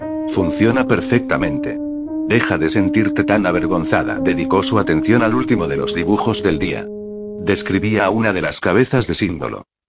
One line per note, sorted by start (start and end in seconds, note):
0.00 0.34 D#4
0.38 0.70 D4
0.70 1.39 C4
1.39 2.05 D4
2.05 2.74 D#4
2.75 3.44 D4
3.44 4.13 D#4
4.15 4.82 C4
4.82 5.50 D#4
5.50 8.26 G#3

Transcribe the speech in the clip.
Funciona perfectamente. Deja de sentirte tan avergonzada. Dedicó su atención al último de los dibujos del día. Describía a una de las cabezas de símbolo.